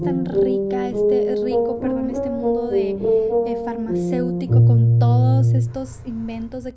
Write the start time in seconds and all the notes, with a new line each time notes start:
0.00 F3
0.32 G3
0.92 G#3
1.50 A#3
1.81 C4
2.13 C#4
2.42 A#3
2.70 G3
3.03 A3
3.29 A#3
3.88 F3
4.49 A#2